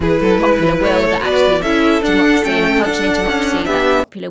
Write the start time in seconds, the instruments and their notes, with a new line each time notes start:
0.00 cello E3, viola E4, violin G#4 B4
0.20 cello F#3, violin A4
0.38 cello G#3, violin B4
0.59 cello E3
0.81 cello A3, violin C#5
1.03 violin A4
1.20 cello B3, viola F#4, violin B4 D5
1.62 cello C#4, viola E4, violin A4 E5
2.01 cello D4, viola D4, violin F#5
2.42 cello A3, viola C#4, violin G5
2.83 cello D4, viola D4, violin F#5
3.27 cello C#4
3.65 cello B3, violin G4 E5